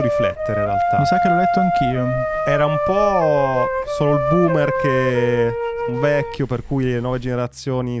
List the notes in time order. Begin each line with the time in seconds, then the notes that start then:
0.00 D5
0.35 D#5
0.66 F5
1.93 D#5
2.57 D5
3.20 C5
3.85 D5
4.47 C5
5.12 A#4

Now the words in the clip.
riflettere in realtà. Mi sa che l'ho letto anch'io. Era un po' solo il boomer che un vecchio per cui le nuove generazioni